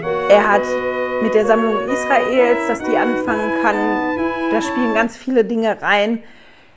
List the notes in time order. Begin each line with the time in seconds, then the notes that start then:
0.00 A#3 F#4 C#5 F#5
0.50 B3 B4 D#5
1.40 A#3 C#5
1.86 B3 B4 D#5
2.33 C#4 E4 A#4 E5
2.78 D#4 F#4 B4 F#5
3.24 E4 G#5
3.68 B3 D#4 A5
4.14 E4 G#5
4.61 C#4 C#5 A5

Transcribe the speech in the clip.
Er hat mit der Sammlung Israels, dass die anfangen kann, da spielen ganz viele Dinge rein